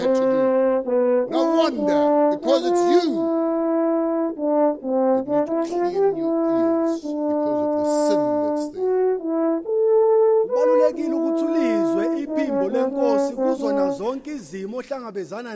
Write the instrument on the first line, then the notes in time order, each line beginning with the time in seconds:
horn
0.00 C4
0.84 B3
1.30 E4
1.75 D4
2.42 E4
2.61 F4
3.04 E4
4.36 D4
4.82 C4
5.26 D4
5.46 E4
5.70 F4
5.92 G4
6.12 E4
7.02 D4
8.75 F#4
9.19 E4
9.65 A4
10.48 B4
10.92 E4
12.26 D#4
12.45 C#4
12.69 C4
12.89 C#4
13.35 C4
13.56 C#4